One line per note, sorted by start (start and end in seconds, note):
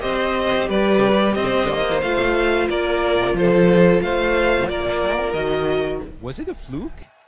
0.00 0.68 C4
0.00 2.00 G4
0.00 0.68 C5
0.00 0.67 D#5
0.68 1.35 G3
0.68 1.34 B4
0.68 1.34 D5
1.34 1.68 C4
1.34 2.68 C5
1.34 2.00 D#5
1.68 2.02 A#3
2.01 2.68 A3
2.01 5.35 F4
2.01 2.67 F5
2.68 3.33 A#3
2.68 3.35 A#4
2.68 3.36 D5
3.33 4.00 F3
3.33 4.03 A4
3.33 4.01 C5
4.01 4.67 A3
4.01 4.69 C5
4.01 4.68 F5
4.67 5.33 A#3
4.67 6.03 A#4
4.67 5.33 D5
5.33 6.00 D#3
5.33 6.02 F#4
5.33 6.00 D#5